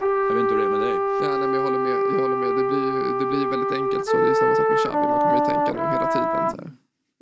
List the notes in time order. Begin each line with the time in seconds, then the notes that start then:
0.00 G4
4.06 A4
4.91 D4
5.74 E4